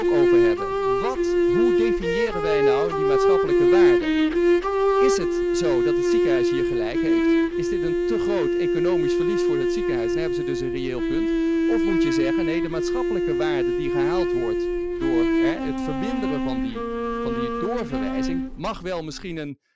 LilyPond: \new Staff \with { instrumentName = "viola" } { \time 4/4 \tempo 4 = 104 f'4 g'4 f'4. ais'8 | gis'4 g'4 f'4 dis'8 f'8 | g'4 f'2. | e'4 f'2.~ |
f'2. e'4~ | e'2 f'2~ | f'2 e'4 c'4~ | c'4 ais2 c'4 | }